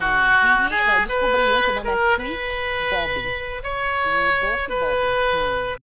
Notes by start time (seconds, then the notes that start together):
0.00 F#4
0.70 G#4
1.08 B4
1.84 A#4
2.18 B4
3.63 C#5
4.69 B4